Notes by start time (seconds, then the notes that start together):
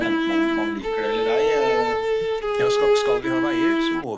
0.00 E4
0.83 A4
2.41 G#4
3.22 E4